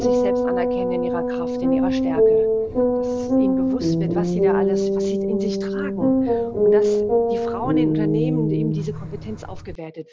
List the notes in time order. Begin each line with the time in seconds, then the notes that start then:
0.00 B3
1.62 C4
2.14 A3
2.74 B3
3.29 C4
3.80 E3
4.09 F3
4.36 G3
6.00 C4
6.26 A#3
6.55 G#3
7.08 A#3
7.65 D#3